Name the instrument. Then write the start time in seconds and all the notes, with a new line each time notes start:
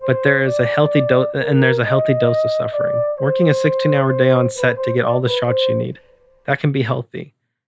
horn
0.00 C5
0.44 D5
1.38 A#4
1.82 D#5
2.72 D5
3.17 C5
4.55 B4
4.76 C5
5.00 D5
5.25 B4
5.44 C5